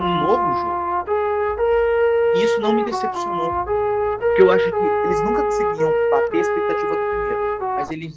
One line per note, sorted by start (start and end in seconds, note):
0.00 1.05 F4
1.07 1.57 G#4
1.57 2.61 A#4
2.61 2.88 G#4
2.91 3.14 F#4
3.14 3.66 F4
3.66 4.19 G#4
4.21 4.72 A#4
4.72 5.77 G#4
5.77 6.30 A#4
6.30 7.60 G#4
7.60 7.86 F#4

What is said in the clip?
um novo jogo. E isso não me decepcionou. Porque eu acho que eles nunca conseguiam bater a expectativa do primeiro. Mas eles